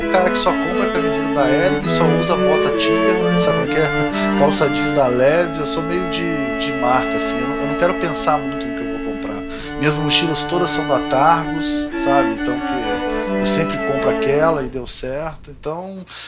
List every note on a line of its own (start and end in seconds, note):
0.00 0.47 G#3
0.00 0.22 E4
0.00 0.45 B4
0.00 1.36 E5
0.23 0.46 B3
0.46 1.37 A3
0.46 0.68 C#4
0.46 1.83 A4
0.68 0.91 B3
0.93 1.38 C#4
1.36 1.81 D3
1.36 1.61 D4
1.36 1.82 F#5
1.62 1.80 C#4
1.80 2.27 E3
1.80 2.26 B3
1.80 2.30 G#4
1.80 2.06 E5
2.06 2.75 D5
2.28 2.52 F#3
2.28 2.72 F#4
2.28 4.12 A4
2.53 2.75 G#3
2.72 3.20 A3
2.72 3.18 E4
2.72 3.19 C#5
3.19 3.43 F3
3.19 3.65 A3
3.19 3.65 D5
3.45 3.67 E3
3.66 4.10 D3
3.66 5.03 D4
3.66 4.11 F5
4.10 4.56 G3
4.10 4.57 A#4
4.10 4.34 E5
4.34 4.45 F5
4.46 4.55 G5
4.55 5.04 D3
4.55 12.82 A4
4.55 5.01 F5
5.03 9.59 A3
5.03 9.61 C#4
5.03 9.62 E5
9.59 11.42 D3
9.59 11.90 D4
9.59 11.91 F#5
11.44 11.90 D4
11.91 12.37 C#4
11.91 12.37 E4
11.91 12.37 A5
12.37 12.58 D4
12.37 13.74 D4
12.37 13.27 F#5
12.58 12.81 C#4
12.83 13.05 B3
12.83 13.74 B4
13.05 13.26 A3
13.26 13.72 G3
13.26 14.65 E5
13.74 14.68 A3
13.74 14.66 C#4
13.74 14.67 A4